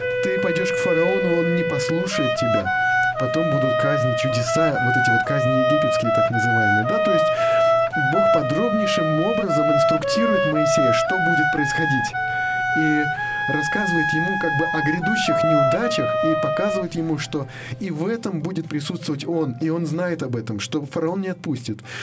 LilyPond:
\new Staff \with { instrumentName = "clarinet" } { \time 4/4 \tempo 4 = 114 b'1 | dis''8 e''8 fis''4 dis''2~ | dis''8 e''8 fis''4 dis''4. e''8 | fis''4 dis''4 e''4 fis''8 e''8 |
dis''2 e''4 cis''4 | e''4 fis''4 gis''4 fis''4~ | fis''4 gis''2.~ | gis''8 fis''8 e''4 dis''2 | }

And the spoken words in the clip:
ты пойдешь к фараону, он не послушает тебя. Потом будут казни, чудеса, вот эти вот казни египетские так называемые, да, то есть Бог подробнейшим образом инструктирует Моисея, что будет происходить и рассказывает ему как бы о грядущих неудачах и показывает ему, что и в этом будет присутствовать он, и он знает об этом, что фараон не отпустит,